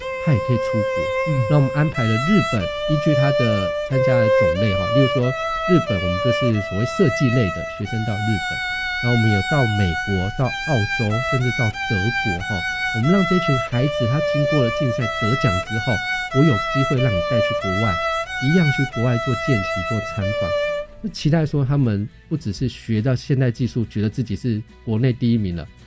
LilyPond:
\new Staff \with { instrumentName = "violin" } { \time 4/4 \tempo 4 = 92 c''2. e''4 | d''2 c''4 d''4 | e''4 d''4 e''2 | fis''1 |
g''4 e''8 fis''8 g''4 fis''4 | e''4 d''2 e''4 | fis''4 e''4 d''4 e''4 | fis''4 e''2 d''4 | }